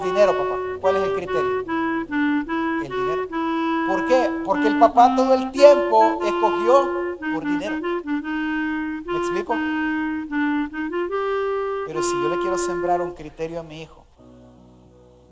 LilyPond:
\new Staff \with { instrumentName = "clarinet" } { \time 4/4 \tempo 4 = 146 fis'2 g'4 fis'4 | e'4 d'4 e'4 fis'4 | e'2. d'4 | c'4. f'4 e'8 f'4~ |
f'4. dis'8 d'8 dis'8 f'8 d'8 | dis'2 f'4 dis'4~ | dis'4 d'4 dis'8 f'8 g'4~ | g'4 f'2. | }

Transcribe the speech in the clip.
dinero, papá? ¿Cuál es el criterio? El dinero. ¿Por qué? Porque el papá todo el tiempo escogió por dinero. ¿Me explico? Pero si yo le quiero sembrar un criterio a mi hijo,